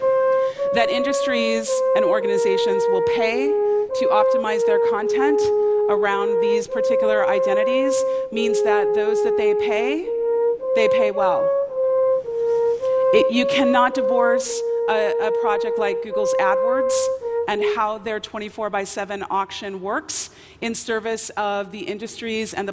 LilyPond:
\new Staff \with { instrumentName = "horn" } { \time 4/4 \tempo 4 = 108 c''4 cis''2 c''4 | ais'2 gis'4 c''4 | ais'4 gis'2 ais'4 | c''2. gis'4~ |
gis'2 ais'4 c''4 | cis''4 c''4 ais'4 c''4 | cis''4 c''4 ais'2~ | ais'4 c''2 ais'8 gis'8 | }